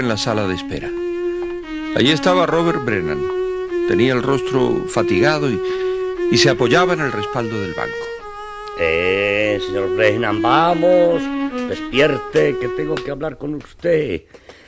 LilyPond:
\new Staff \with { instrumentName = "viola" } { \time 4/4 \tempo 4 = 146 cis'2 f'2 | dis'4 cis'4 gis'4 fis'4~ | fis'4 f'4 fis'2 | f'4 fis'2 f'4 |
fis'4 gis'4 ais'2 | gis'2. fis'4~ | fis'4 e'4 dis'4 cis'4 | b8 dis'8 gis'4 fis'2 | }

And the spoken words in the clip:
en la sala de espera. Allí estaba Robert Brennan. Tenía el rostro fatigado y, y se apoyaba en el respaldo del banco. Eh, señor Brennan, vamos. Despierte, que tengo que hablar con usted.